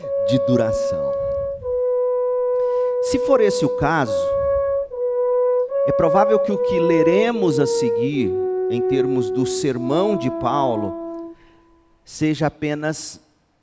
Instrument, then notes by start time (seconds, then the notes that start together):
horn
0.00 C#5
1.61 B4
4.04 C#5
4.90 B4
5.68 C#5
6.49 B4
7.31 A#4
8.12 F#4
9.73 E4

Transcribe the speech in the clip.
de duração. Se for esse o caso, é provável que o que leremos a seguir, em termos do sermão de Paulo, seja apenas